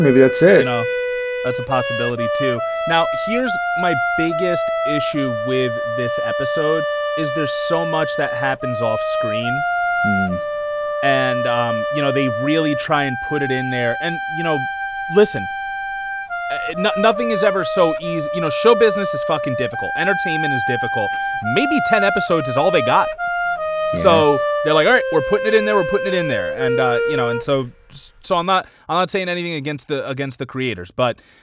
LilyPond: \new Staff \with { instrumentName = "clarinet" } { \time 4/4 \tempo 4 = 70 b'2 cis''8 d''8 e''4 | f''4 e''4 d''2~ | d''2 dis''4 f''4 | d''2. g''4~ |
g''2. f''8 dis''8 | d''8 dis''8 d''2 g''4~ | g''4 f''4 dis''4 f''8 dis''8 | d''4 c''2 ais'4 | }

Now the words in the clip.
Maybe that's it. You know, that's a possibility too. Now, here's my biggest issue with this episode: is there's so much that happens off screen. Hmm. and um, you know they really try and put it in there. And you know, listen, uh, no, nothing is ever so easy. You know, show business is fucking difficult. Entertainment is difficult. Maybe ten episodes is all they got. So they're like, all right, we're putting it in there, we're putting it in there, and uh, you know, and so so I'm not I'm not saying anything against the against the creators, but